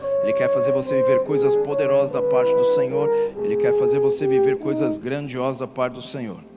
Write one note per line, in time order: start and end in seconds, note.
0.00 0.83 C#5
0.85 1.26 C5
1.26 1.68 G#4
1.68 2.10 C#5
2.11 2.90 B4
2.90 3.32 A#4
3.35 4.18 G#4
4.18 4.59 G4
4.60 5.02 D#4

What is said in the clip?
Ele quer fazer você viver coisas poderosas da parte do Senhor. Ele quer fazer você viver coisas grandiosas da parte do Senhor.